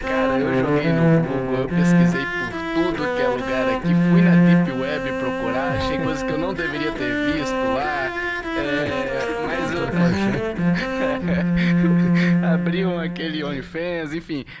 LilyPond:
\new Staff \with { instrumentName = "cello" } { \time 4/4 \tempo 4 = 142 c'4 c8 d8 e4 c4 | f4 f'4 e'4 b4 | c'4 f2 c'4~ | c'2.~ c'8 f'8 |
e'8 d'4 c'4 f'4. | e'8 d'8 c'8 ais4 c'8 ais8 f8 | g8 a8 f8 c'4 f4.~ | f1 | }